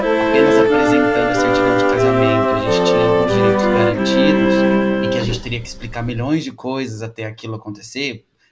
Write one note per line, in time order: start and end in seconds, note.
0.00 0.68 A3
0.00 0.65 E4
0.00 1.31 A4
0.00 0.65 C5
0.66 1.97 D4
0.66 1.34 D4
0.66 1.96 F5
1.31 2.00 B3
1.31 2.62 G4
1.96 3.28 C4
1.96 2.65 C4
1.96 2.61 E5
2.64 3.30 F3
2.64 3.27 A4
2.64 3.94 D5
3.27 3.91 G3
3.27 3.93 B3
3.27 3.60 G4
3.62 3.94 F4
3.91 5.22 C3
3.91 5.28 G3
3.91 5.24 C5
3.98 5.28 E4